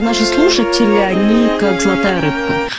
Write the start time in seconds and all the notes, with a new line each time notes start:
0.00 A3 F4 C5 F5
0.53 A#3 A#4 C#5
1.07 C4 D#4 G#4 D#5
1.61 C#4 F5
2.14 A#3 A#4 G5